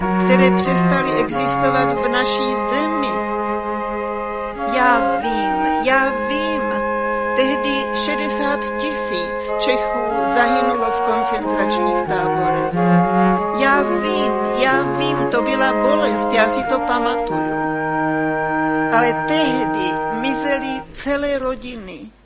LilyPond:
<<
  \new Staff \with { instrumentName = "flute" } { \time 4/4 \tempo 4 = 92 cis''4 dis''4 f''4 dis''4~ | dis''2. f''4 | g''4 gis''2.~ | gis''2~ gis''8 dis''4 f''8~ |
f''8 fis''4 gis''4 fis''4 f''8~ | f''8 dis''2 cis''4 dis''8~ | dis''8 f''2 g''4.~ | g''1 | }
  \new Staff \with { instrumentName = "saxophone" } { \time 4/4 ais'4 c''4 cis''4 c''4~ | c''2. cis''8 c''8 | ais'4 c''2.~ | c''2.~ c''8 cis''8~ |
cis''4. c''4 ais'8 c''8 cis''8~ | cis''4. c''4 gis'4 c''8~ | c''4. ais'2~ ais'8~ | ais'1 | }
  \new Staff \with { instrumentName = "saxophone" } { \time 4/4 fis'2 gis'2~ | gis'1 | dis'1~ | dis'2~ dis'8 gis'4.~ |
gis'8 ais'4 dis'8 f'8 fis'4 gis'8~ | gis'4 fis'16 f'16 fis'4 f'4 dis'8~ | dis'4. d'4 dis'4.~ | dis'1 | }
  \new Staff \with { instrumentName = "cello" } { \time 4/4 fis4 f8 dis8 cis4 gis4~ | gis2. cis'4 | dis'4 gis2.~ | gis2.~ gis8 cis'8 |
c'8 ais4 gis4 dis4 f8 | fis8 gis2 cis4 gis8~ | gis4. ais4 dis4.~ | dis1 | }
>>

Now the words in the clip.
které přestaly existovat v naší zemi. Já vím, já vím, tehdy 60 tisíc Čechů zahynulo v koncentračních táborech. Já vím, já vím, to byla bolest, já si to pamatuju. Ale tehdy mizely celé rodiny,